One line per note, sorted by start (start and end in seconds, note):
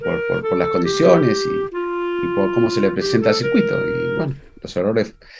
0.00 0.42 A#4
0.42 0.84 A4
0.84 1.69 G4
1.71 2.98 F4
2.98 3.20 G4
3.20 3.41 A4
3.41 4.27 A#4